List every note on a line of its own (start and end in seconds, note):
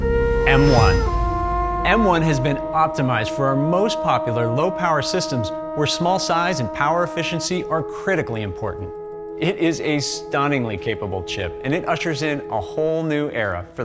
0.00 1.05 A#4
1.05 2.12 F4
2.16 7.50 D#4
7.50 12.85 G#4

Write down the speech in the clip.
M1. M1 has been optimized for our most popular low power systems where small size and power efficiency are critically important. It is a stunningly capable chip and it ushers in a whole new era for